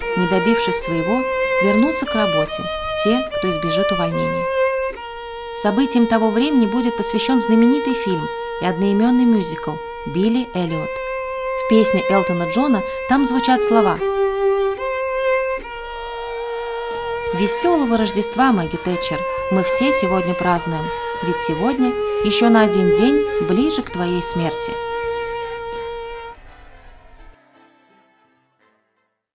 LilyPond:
\new Staff \with { instrumentName = "violin" } { \time 4/4 \tempo 4 = 73 ais'4 c''4. d''8 dis''4 | d''4 c''4 ais'2~ | ais'1~ | ais'4 c''2. |
ais'8 gis'8 g'4 c''4 ais'4~ | ais'2. c''4~ | c''4 ais'4. gis'4.~ | gis'4 ais'2. | }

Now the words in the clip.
не добившись своего, вернутся к работе, те, кто избежит увольнения. Событием того времени будет посвящен знаменитый фильм и одноименный мюзикл «Билли Эллиот». В песне Элтона Джона там звучат слова «Веселого Рождества, Маги Тэтчер, мы все сегодня празднуем ведь сегодня еще на один день ближе к твоей смерти.